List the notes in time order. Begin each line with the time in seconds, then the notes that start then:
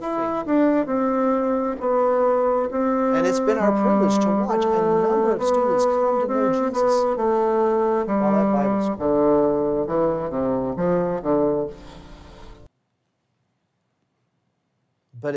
0.00 E4
0.45 D4
0.86 C4
1.80 B3
2.70 C4
3.59 G3
4.47 A3
5.37 B3
6.27 C4
6.72 B3
7.16 A3
8.06 G3
8.99 D3
9.87 E3
10.29 C3
10.76 F3
11.22 D3